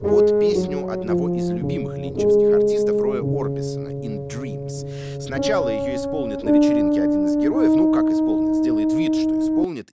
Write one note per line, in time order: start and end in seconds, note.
0.02 0.54 G#3
0.54 1.07 F#3
1.07 1.61 F3
1.61 2.14 C#3
2.17 3.21 G#3
3.21 5.35 C#3
5.36 6.43 C#4
6.45 7.50 D4
7.50 9.64 D#4